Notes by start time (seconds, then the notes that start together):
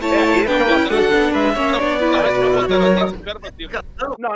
0.00 A3 E4 C#5 A5
0.45 B3 D4 B4 G5
0.67 C#4 E4
0.88 D4 F#4 A4 F#5
1.10 B3 D4
1.32 G#3 B4 E5
1.54 A#3 C#4 C#5
1.78 B3 D4 D5
1.99 E4 B4
2.24 B2 F#4
2.67 F#3 A#4 C#5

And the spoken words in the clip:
É, esse é botaram, assunto. Contra a vontade, mas botaram a dele do Verba Não,